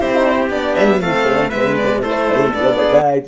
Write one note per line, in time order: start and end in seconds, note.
0.00 0.49 C4
0.00 0.49 E4
0.00 1.01 G4
0.00 0.49 C5
0.49 1.00 B3
0.49 1.00 D4
0.49 0.75 D5
0.75 1.00 E5
1.00 1.50 A3
1.00 1.51 C4
1.00 1.49 A4
1.00 1.49 F5
1.49 2.03 G#3
1.49 2.00 B3
1.49 1.99 B4
1.49 1.75 E5
1.76 2.01 D5
2.00 2.53 A3
2.00 2.50 E4
2.00 2.77 A4
2.00 2.53 C5
2.50 3.02 B3
2.50 3.01 D4
2.50 3.02 D5
2.77 3.02 G#4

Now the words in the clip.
מחר? אין לי ניסיון חיים כזה בחיים, לא בבית